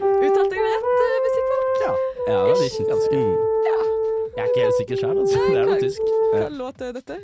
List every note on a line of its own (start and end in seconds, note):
0.00 0.53 G4
0.56 0.81 A4
0.81 1.07 B4
1.07 2.15 C5
2.16 2.70 B4
2.70 4.32 A4
4.33 4.87 B4
4.88 5.95 G4
5.95 6.47 A4